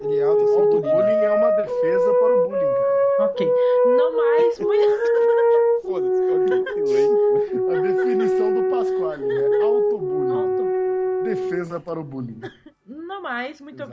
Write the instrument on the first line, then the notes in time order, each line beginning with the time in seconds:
horn
0.00 G#4
0.83 D#5
1.67 B4
2.50 C#5
3.34 B4
4.12 A#4
4.58 G#4
4.98 A#4
5.84 F#4
6.68 G#4
7.47 F#4
9.19 G#4
9.98 F#4